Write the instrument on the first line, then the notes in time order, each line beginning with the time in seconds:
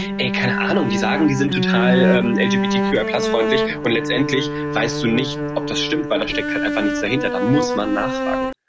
cello
0.00 G3
1.49 F#3
2.21 G3
2.97 A3
3.69 D3
6.31 D4
7.06 B3
7.80 C4